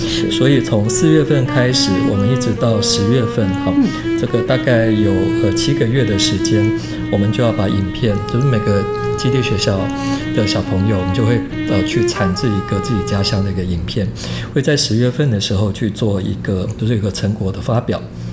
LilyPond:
\new Staff \with { instrumentName = "viola" } { \time 4/4 \tempo 4 = 141 e'2 fis'4 e'8 d'8 | cis'4 b4 ais2 | cis'4 dis'8 e'8 fis'8 dis'8 e'4~ | e'2 dis'4 e'4 |
dis'2. gis'4~ | gis'2. cis'4 | dis'4 cis'2 dis'4 | f'8 g'8 gis'2. | }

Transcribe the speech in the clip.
所以从四月份开始，我们一直到十月份，哈，这个大概有呃七个月的时间，我们就要把影片，就是每个基地学校的小朋友，我们就会呃去产制一个自己家乡的一个影片，会在十月份的时候去做一个就是一个成果的发表。